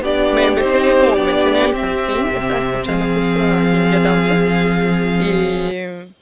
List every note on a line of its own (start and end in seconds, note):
0.00 0.57 B3
0.00 0.59 D4
0.00 2.87 G4
0.00 0.59 D5
0.59 1.16 C4
0.59 1.16 D#4
0.59 1.15 C5
1.15 1.72 B3
1.15 1.73 D4
1.15 1.72 D5
1.72 2.28 C4
1.72 5.71 C4
1.72 2.85 E5
2.28 2.85 C3
2.85 5.71 F3
2.85 5.71 G#4
2.85 5.71 F5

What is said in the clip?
me empecé, como mencioné en el fanzine, estaba escuchando justo a Kim Jong-un y